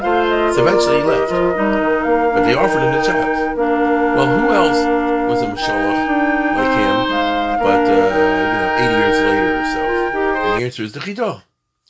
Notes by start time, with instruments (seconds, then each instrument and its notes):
0.00 bassoon A3, clarinet F4, oboe C5, flute F5
0.28 flute D#5
0.52 bassoon A#3, oboe A#4, flute D5
1.02 bassoon D#3, clarinet G4, flute D#5
1.27 bassoon F3, clarinet F4
1.54 bassoon G3, clarinet D#4
1.80 bassoon D#3
2.02 bassoon A#3, flute F5
2.30 clarinet D4
2.54 bassoon D#3, clarinet D#4, flute G5
3.55 bassoon A#3, clarinet D4, flute F5
5.55 clarinet D#4, bassoon D#4, flute G5
6.06 bassoon D4
6.55 bassoon C4, oboe C5
7.08 bassoon G#3, flute F5
7.57 bassoon A#3, clarinet D4, oboe A#4
8.08 bassoon D#3, clarinet D#4, flute G5
9.85 clarinet F4
10.12 bassoon D#4, clarinet G4
10.34 clarinet G#4, oboe C5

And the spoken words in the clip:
so eventually he left, but they offered him the job. Well, who else was a Masholach like him, but, uh, you know, 80 years later or so? And the answer is the Chidah.